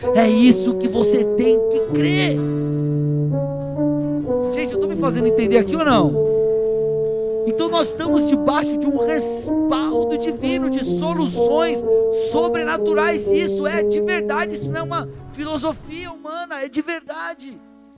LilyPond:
\new Staff \with { instrumentName = "tuba" } { \time 4/4 \tempo 4 = 127 b4 fis4 gis4 a4 | d2. cis'4 | d'4 b4 g8 e8 a8 g8 | fis8 d8 a2.~ |
a4 d'2 ais4 | dis'4 ais4 c'4 f4 | ais4 a4 ais4 gis4 | g4 gis2 cis4 | }